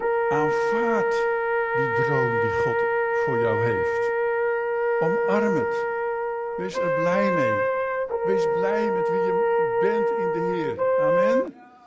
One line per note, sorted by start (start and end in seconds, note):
0.00 6.73 A#4
6.73 8.08 C5
8.09 10.77 A#4
10.77 11.45 C5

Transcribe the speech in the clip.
aanvaard die droom die God voor jou heeft. Omarm het. Wees er blij mee. Wees blij met wie je bent in de Heer. Amen.